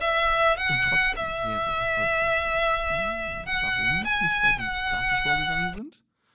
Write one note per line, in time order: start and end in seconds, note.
0.00 0.57 E5
0.57 1.14 F#5
1.16 3.46 E5
3.46 4.03 F#5
4.04 4.58 G#5
4.58 5.74 F#5